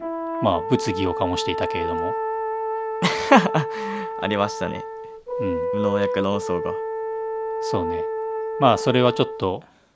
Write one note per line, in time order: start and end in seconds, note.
0.00 0.51 E4
0.51 5.25 A4
5.26 6.31 B4
6.31 9.46 A4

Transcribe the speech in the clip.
まあ物議を醸していたけれども、ありましたね。うん、無農薬論争が。そうね。まあそれはちょっと